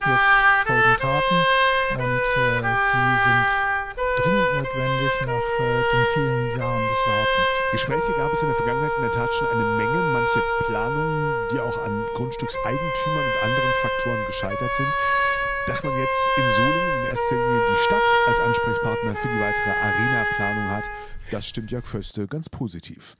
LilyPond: \new Staff \with { instrumentName = "oboe" } { \time 4/4 \tempo 4 = 91 g'4 a'8 c''4. b'4 | g'2 b'4 c''4 | ais'2 c''2 | ais'1~ |
ais'2. c''4~ | c''2 cis''2 | c''2 ais'2~ | ais'4 gis'2. | }